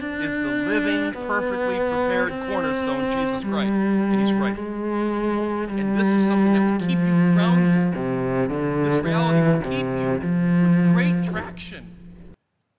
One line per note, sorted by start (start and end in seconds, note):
0.00 1.13 D4
1.13 2.26 B3
2.28 3.42 C4
3.42 4.54 G3
4.54 5.68 G#3
5.68 6.79 G3
6.79 7.92 F3
7.95 8.49 C3
8.49 9.04 D3
9.04 9.60 E3
9.64 10.20 C3
10.21 11.34 F3